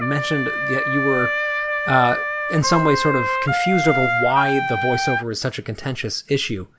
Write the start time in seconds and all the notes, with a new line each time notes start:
0.00 D5
2.62 C5
3.47 F5
4.35 G5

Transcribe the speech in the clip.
mentioned that you were uh, in some way sort of confused over why the voiceover is such a contentious issue.